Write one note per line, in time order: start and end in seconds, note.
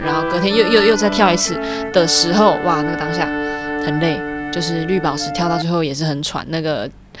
0.00 0.48 E3
0.00 0.45 E4
0.00 0.45 G4
0.00 0.48 B4
0.48 0.96 F#3
0.48 1.43 D4
0.48 0.94 A4
0.48 0.96 D5
0.94 1.44 G3
0.94 1.42 B4
0.94 1.90 E5
1.43 1.92 A3
1.43 1.91 C#4
1.43 5.62 A4
1.90 5.62 D3
1.90 5.62 D4
1.90 5.14 F#5
5.17 5.62 F5